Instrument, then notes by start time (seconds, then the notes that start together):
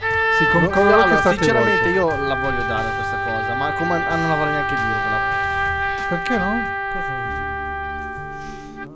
oboe
0.01 A4
0.69 G4
1.36 A4
2.06 G4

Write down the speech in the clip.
Sì, con no, coloro allora, che state sinceramente, voi, io la voglio dare questa cosa, ma come ah, non la vorrei neanche dirvela. Perché no? Cosa vuoi dire?